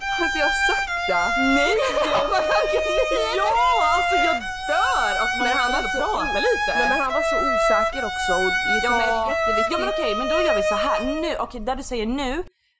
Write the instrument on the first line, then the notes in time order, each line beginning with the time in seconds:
violin
0.00 G5
0.87 F5
1.77 D#5
3.55 F5
4.40 F#5
6.19 G#5
7.09 E5
7.92 F#5
9.28 E5
9.69 D#5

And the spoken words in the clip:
Har inte jag sagt det? Nej! Ja, alltså jag dör! Alltså man Men måste han väl var så prata lite. Nej men han var så osäker också och för mig är det jätteviktigt. Ja men okej, men då gör vi så här. Nu, okej där du säger nu,